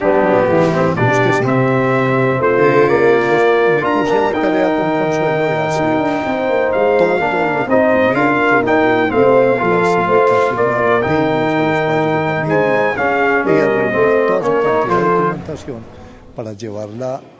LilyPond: <<
  \new Staff \with { instrumentName = "trumpet" } { \time 4/4 \tempo 4 = 125 g'2 d''4 e''4~ | e''4 c''4 d''2 | ais''4 g''2.~ | g''2 f''2 |
dis''4 f''4 g''4 f''4~ | f''2 d''4 g''4~ | g''2 gis''4 f''4 | dis''2 cis''4 c''4 | }
  \new Staff \with { instrumentName = "horn" } { \time 4/4 d'4 e'4 g'2~ | g'4 f'2. | ais'1~ | ais'4 c''2 ais'4 |
c''4 ais'2 c''4 | a'4 c''4 ais'2~ | ais'2 c''4 gis'4 | ais'4 c''4 ais'4 a'4 | }
  \new Staff \with { instrumentName = "trombone" } { \time 4/4 b4. c'8 d'4 c'4~ | c'2 ais2 | f'8 d'8 dis'2.~ | dis'2. d'4 |
dis'4 f'4 dis'4 c'4 | f'2. dis'4~ | dis'2. cis'4~ | cis'4 c'4 cis'8 dis'8 f'4 | }
  \new Staff \with { instrumentName = "tuba" } { \time 4/4 g8 fis8 e4 b,4 c4~ | c4 a4 ais2 | d'8 ais8 dis'4 dis2 | dis'8 d'8 c'8 ais8 gis4 ais4 |
c'4 d'4 dis'4 a4 | f4 a4 ais4 dis4~ | dis2 gis4 cis'4 | g4 a4 ais4 f4 | }
>>